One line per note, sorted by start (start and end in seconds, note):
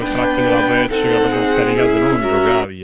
0.00 0.90 B3
0.00 0.88 D4
0.00 0.88 B4
0.00 0.89 G5
0.88 1.78 C4
0.88 1.77 D#4
0.88 1.30 A4
0.88 1.76 F#5
1.30 2.18 G#4
1.76 2.65 C#4
1.76 2.19 E4
1.76 2.64 E5
2.19 2.64 F#4
2.19 2.65 A#4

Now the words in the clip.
il crack della patch, che la facevano scaricare, se no non giocavi.